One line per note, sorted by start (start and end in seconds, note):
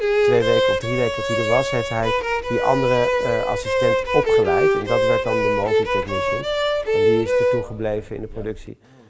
0.00 0.40 G#4
0.40 0.80 C5
0.81 2.02 C#5
2.02 2.21 B4
2.21 2.42 A#4
2.42 3.63 B4
3.64 4.04 C5
4.05 4.25 B4
4.25 4.45 A4
4.45 4.85 G4
4.86 5.25 C5
5.25 5.65 B4
5.67 5.85 A4
5.85 6.05 B4
6.08 6.43 C#5
6.43 6.83 D5
6.85 7.26 A4
7.26 7.66 B4